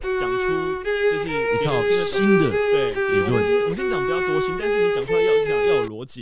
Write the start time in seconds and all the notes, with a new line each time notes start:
0.03 F#4
0.84 G#4
1.27 A#4
1.69 G#4
2.12 G4
2.51 G#4
2.95 G4
3.31 G#4
3.77 F#4
4.61 G#4
5.07 A4
5.45 G#4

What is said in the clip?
讲出就是一套别人听得懂。新的对，理我们论先我们先讲不要多心，但是你讲出来要讲要有逻辑。